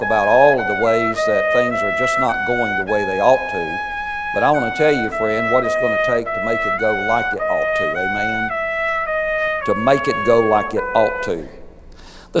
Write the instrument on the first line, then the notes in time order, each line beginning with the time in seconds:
trumpet
0.00 G#5
0.57 F#5
0.85 E5
1.15 D#5
1.70 E5
2.28 F#5
2.86 G#5
4.53 F#5
5.11 E5
5.63 D#5
6.25 E5
6.78 F#5
7.38 D#5
7.94 F#5
8.50 E5
9.06 D#5
9.61 C#5
10.76 B4